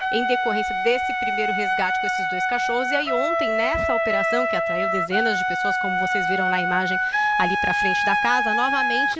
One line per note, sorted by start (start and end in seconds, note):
0.00 3.05 F#5
3.06 5.09 E5
5.10 7.11 F#5
7.11 9.15 G#5